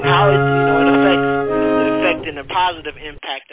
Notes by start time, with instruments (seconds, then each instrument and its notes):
0.00 double bass C#3, clarinet C#4 G#4 F5
0.74 double bass C#4
1.45 double bass C4, clarinet D#4 D#5